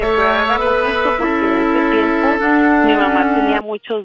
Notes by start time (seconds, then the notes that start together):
0.00 A3 A4 C#5 E5
0.58 B3 B4
1.18 C#4 E4 A4
2.38 D4 F#5
3.00 C#4